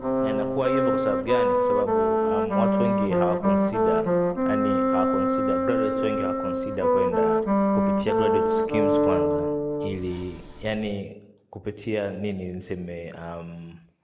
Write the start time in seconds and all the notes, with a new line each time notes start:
0.00 C3
0.61 C4
1.27 B3
1.85 A3
2.49 G3
3.08 F3
3.41 G3
3.71 A3
4.04 F3
4.34 C4
6.79 B3
7.10 A3
7.45 G3
8.05 A3
8.68 D3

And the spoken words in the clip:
Na inakuwa hivyo kwa sababu gani? Kwa sababu um, watu wengi hawakonsida yani hawakonsida graduates wengi hawakonsida kwenda kupitia graduate schemes kwanza. Ili yani kupitia nini niseme um,